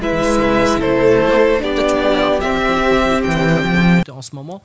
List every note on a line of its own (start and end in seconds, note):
0.00 0.81 G#3
0.00 1.58 E4
0.00 0.79 B4
0.00 0.81 E5
0.79 1.62 A3
0.79 1.60 A4
0.79 1.62 C5
1.58 2.42 B3
1.58 2.39 D4
1.58 4.03 G4
1.58 2.40 D5
2.40 3.23 C4
2.40 4.03 C4
2.40 3.21 E5
3.23 3.62 E3
3.23 4.03 G5
3.62 4.03 F3